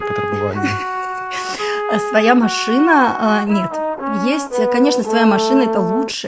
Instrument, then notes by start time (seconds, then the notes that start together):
trombone
0.00 G#4
0.55 F#4
1.58 G#4
2.41 F#4
3.48 E4
3.71 D#4
3.99 C#4
4.50 B3
5.04 A3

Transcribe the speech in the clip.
патрабаванні своя машина а, нет есть, конечно, своя машина это лучше,